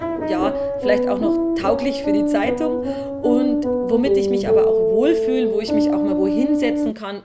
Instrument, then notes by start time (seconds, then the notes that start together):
tuba
0.00 E4
0.20 D#4
0.41 C#4
0.82 B3
1.21 E4
1.63 C#4
2.03 D4
2.44 B3
2.83 C#4
3.22 D4
3.63 B3
4.04 G3
4.45 A3
5.68 D4